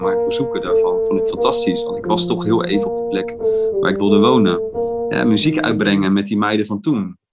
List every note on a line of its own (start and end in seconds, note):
0.01 0.66 A#3
0.66 1.34 A3
1.36 2.03 A#3
2.04 2.71 F3
2.71 3.39 A#3
3.39 3.72 A3
3.72 4.06 G3
4.06 4.73 A3
4.73 5.40 A#3
5.40 6.05 D#3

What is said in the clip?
Maar het bezoeken daarvan vond ik fantastisch. Want ik was toch heel even op die plek waar ik wilde wonen. Ja, muziek uitbrengen met die meiden van toen.